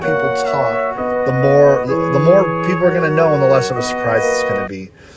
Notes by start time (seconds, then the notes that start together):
0.00 A#3 F#4 C#5 F#5
0.45 E5
0.95 B3 B4 D#5
1.87 E3 G#4 C#5
2.81 F#3 F#4 A#4
3.75 B3 B4 D#5
4.19 A#3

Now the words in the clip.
people talk, the more the more people are going to know, and the less of a surprise it's going to be.